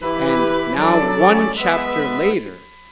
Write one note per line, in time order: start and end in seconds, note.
0.00 0.75 E3
0.00 0.78 E4
0.00 0.78 G4
0.00 0.78 B4
0.75 1.53 F#3
0.75 1.16 D4
0.75 1.55 A4
0.75 1.56 D5
1.16 1.55 C#4
1.54 2.32 G#3
1.54 2.34 B3
1.54 2.33 B4
1.54 2.33 E5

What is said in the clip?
And now, one chapter later,